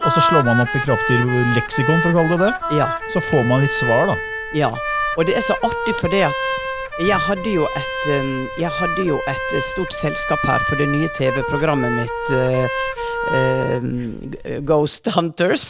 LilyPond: \new Staff \with { instrumentName = "oboe" } { \time 4/4 \tempo 4 = 139 e'4 fis'8 gis'8 a'4 gis'4 | a'4 gis'8 fis'8 e'4 a'4~ | a'2. d''4 | c''4 ais'4 c''2 |
d''4 c''2. | d''4 c''2 d''4~ | d''2 c''8 ais'8 a'4 | ais'4 c''4 ais'2 | }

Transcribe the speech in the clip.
Og så slår man opp i kraftdyrleksikon, for å kalle det det. Ja. Så får man litt svar, da. Ja, og det er så artig for det at jeg hadde et, um, jeg hadde jo et eh, stort selskap her for det nye TV-programmet mitt, uh, uh, Ghost Hunters.